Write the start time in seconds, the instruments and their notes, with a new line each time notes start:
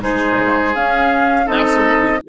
0.00 bassoon G#3, clarinet D#4, oboe G#4, flute C5
0.75 bassoon C#4, clarinet C#4, flute F5
1.46 bassoon C4, clarinet D#4, oboe A4, flute D#5